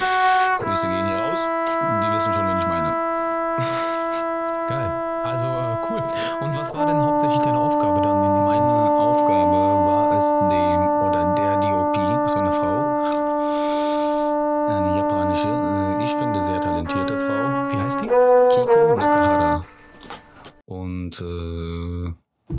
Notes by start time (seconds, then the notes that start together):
0.00 F#4
0.61 E4
6.75 D4
16.85 C#4
18.08 B3
18.66 A#3
19.00 D4